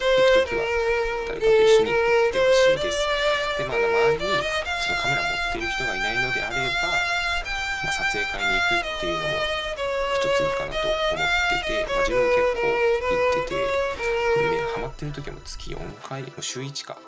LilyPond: \new Staff \with { instrumentName = "violin" } { \time 4/4 \tempo 4 = 129 c''4 ais'2 a'4 | ais'4 c''4 d''2 | ais'4 d''8 dis''8 f''2 | g''2 f''2 |
g''2 f''4 dis''4~ | dis''4 cis''2 dis''4 | f''4 dis''8 cis''8 b'4 ais'4 | b'4 cis''4 ais'2 | }